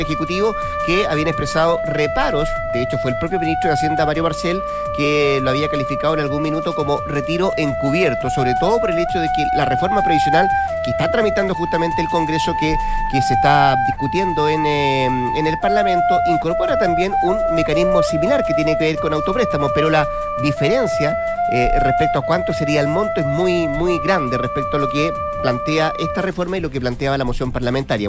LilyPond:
\new Staff \with { instrumentName = "flute" } { \time 4/4 \tempo 4 = 73 d''2 e''2 | fis''4 d''2.~ | d''4 e''4 fis''8 e''8 fis''4 | g''4 e''4 a''2 |
g''4 a''2 f''4 | e''8 f''16 g''16 e''8 d''8 e''4 d''4~ | d''4 e''4 f''4 e''4~ | e''4 d''2. | }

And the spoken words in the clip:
Ejecutivo que habían expresado reparos. De hecho, fue el propio ministro de Hacienda, Mario Barcel, que lo había calificado en algún minuto como retiro encubierto, sobre todo por el hecho de que la reforma previsional que está tramitando justamente el Congreso, que, que se está discutiendo en, eh, en el Parlamento, incorpora también un mecanismo similar que tiene que ver con autopréstamos, pero la diferencia eh, respecto a cuánto sería el monto es muy, muy grande respecto a lo que plantea esta reforma y lo que planteaba la moción parlamentaria.